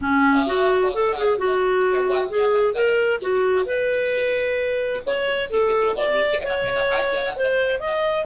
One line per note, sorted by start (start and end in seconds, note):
0.01 0.46 C#4
0.46 0.92 F#4
0.93 1.16 A4
1.17 1.38 G#4
1.38 2.29 F#4
2.29 2.74 G#4
2.74 3.20 A#4
3.21 3.65 F#4
3.65 5.03 B4
5.05 5.50 C#5
5.50 5.95 A4
5.95 6.41 D5
6.42 7.34 C#5
7.36 7.79 C5
7.79 8.25 D#5